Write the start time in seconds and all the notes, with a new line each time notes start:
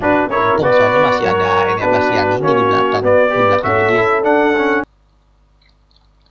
0.00 D4 F#4 B4
0.27 C#4 E4 A#4 C#5
0.61 B3 F#4 B4 D5
1.19 F#3 A#4 C#5
1.80 B3 D4 F#4 B4
2.41 A#3 C#4 C#5
3.02 B3 D5
3.29 G4 B4
3.62 C#4 F#4 A4 E5
3.96 E4
4.22 D4 F#5
4.57 C#4